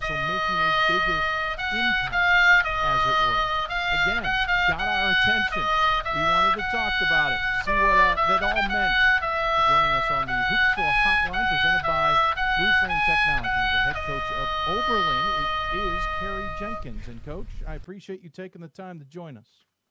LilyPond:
\new Staff \with { instrumentName = "oboe" } { \time 4/4 \tempo 4 = 114 dis''2. fis''4 | f''4 dis''2 f''4 | fis''8 f''8 fis''4. dis''4 e''8~ | e''8 fis''2 d''4 e''8 |
fis''16 g''16 fis''4 e''2 fis''8~ | fis''8 gis''4 fis''4 e''4 fis''8~ | fis''8 gis''4 fis''4 dis''4.~ | dis''1 | }